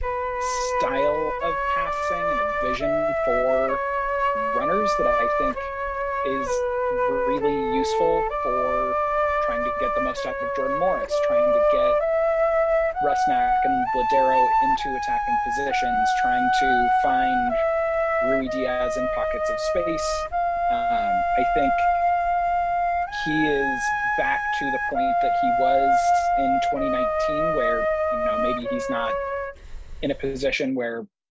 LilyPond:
\new Staff \with { instrumentName = "flute" } { \time 4/4 \tempo 4 = 65 b'4. cis''8 d''4 e''4 | cis''4 d''4 cis''4 b'4 | a'4 d''2 cis''4 | d''4 e''4 fis''4 a''4 |
gis''4 fis''2 e''4 | dis''2 f''2~ | f''4 gis''2 f''4~ | f''4 dis''2 cis''4 | }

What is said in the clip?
style of passing and a vision for runners that I think is really useful for trying to get the most out of Jordan Morris, trying to get Rusnak and Lodeiro into attacking positions, trying to find Ruidiaz in pockets of space. Um, I think he is back to the point that he was in 2019, where you know maybe he's not in a position where